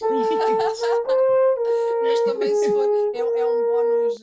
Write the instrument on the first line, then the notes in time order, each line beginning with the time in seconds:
horn
0.01 A4
0.78 A#4
1.05 C5
1.57 A#4
2.35 G#4
3.15 A#4